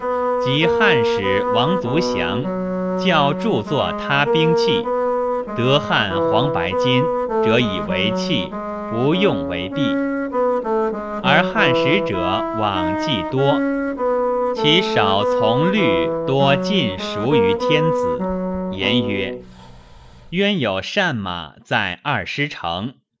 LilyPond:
\new Staff \with { instrumentName = "bassoon" } { \time 4/4 \tempo 4 = 99 b4 ais4 b4 b,4 | fis2 gis4 ais4 | b4 gis4 e4 b4 | a8 gis8 fis4 gis4 cis4 |
cis'4 b8 a8 gis8 fis8 e4 | e'4 dis'4 cis'4 b4 | a4 b4 e4 fis4 | gis8 ais8 b4 fis4 b,4 | }